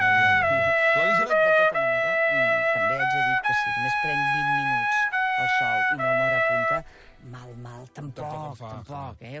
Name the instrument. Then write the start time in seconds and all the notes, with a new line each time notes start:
trumpet
0.00 F#5
0.42 E5
1.29 D#5
1.73 E5
2.98 F#5
3.43 G#5
5.12 F#5
5.98 E5